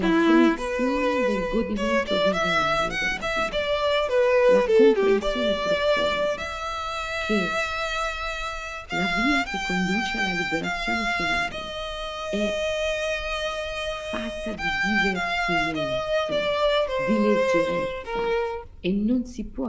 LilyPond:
\new Staff \with { instrumentName = "violin" } { \time 4/4 \tempo 4 = 103 e'4 b'2 cis''8 d''8 | e''4 fis''8 e''8 d''4 b'4 | a'8 g'8 d''2 e''4~ | e''2.~ e''16 f''8.~ |
f''16 g''2 f''4. dis''16~ | dis''1~ | dis''4 g''4 f''4 dis''4 | d''4 c''2 ais'4 | }